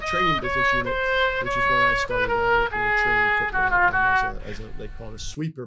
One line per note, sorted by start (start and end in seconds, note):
0.00 0.41 D#5
0.43 0.84 C#5
0.84 1.45 C5
1.45 2.07 C#5
2.09 2.27 B4
2.27 2.69 A#4
2.71 3.52 G#4
3.52 3.70 F#4
3.70 3.91 F4
3.91 4.33 F#4